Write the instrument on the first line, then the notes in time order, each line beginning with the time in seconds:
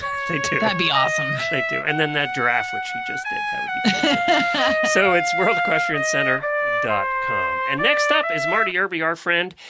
trumpet
0.01 C#5
0.92 D#5
1.38 E5
1.87 F#5
3.24 G#5
3.67 F#5
4.11 F5
4.57 D#5
5.01 F5
5.93 D#5
6.41 D5
6.88 C5
7.77 D5
8.22 E5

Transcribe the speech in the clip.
they do. That'd be awesome. They do. And then that giraffe, which he just did, that would be cool. so it's worldequestriancenter.com. And next up is Marty Irby, our friend,